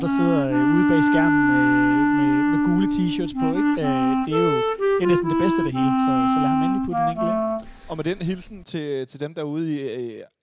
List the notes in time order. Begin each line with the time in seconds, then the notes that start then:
0.00 C#4
0.47 D4
3.32 C4
3.52 D4
3.80 C4
4.29 A4
4.78 G4
5.01 F4
5.21 E4
5.71 C4
6.89 A#3
7.14 A3